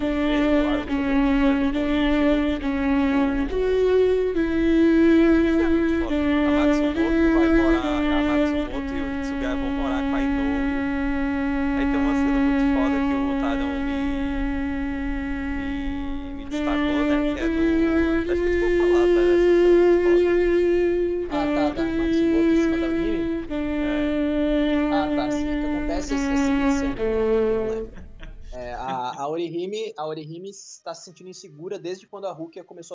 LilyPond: \new Staff \with { instrumentName = "viola" } { \time 4/4 \tempo 4 = 69 d'4 cis'4 d'4 cis'4 | fis'4 e'2 d'4 | e'4 d'4 cis'2~ | cis'1~ |
cis'2. d'4 | e'4 f'2.~ | f'8 d'8 e'2 d'4~ | d'2 cis'4 a4 | }